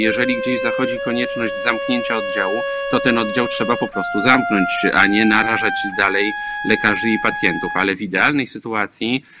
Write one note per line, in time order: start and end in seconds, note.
0.00 0.95 C5
0.95 3.90 C#5
3.92 4.90 F5
4.93 5.90 G5
5.90 7.87 G#5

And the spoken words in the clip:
Jeżeli gdzieś zachodzi konieczność zamknięcia oddziału, to ten oddział trzeba po prostu zamknąć, a nie narażać dalej lekarzy i pacjentów pacjentów, ale w idealnej sytuacji